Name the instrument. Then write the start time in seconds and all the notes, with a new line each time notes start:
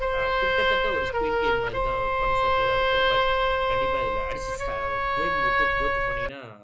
oboe
0.00 C5
1.13 A#4
1.73 C5
4.58 C#5